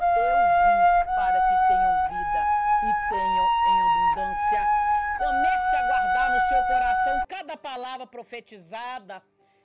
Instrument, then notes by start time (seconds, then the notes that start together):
flute
0.00 F5
1.05 F#5
2.08 G#5
3.11 A#5
4.15 G#5
5.17 F#5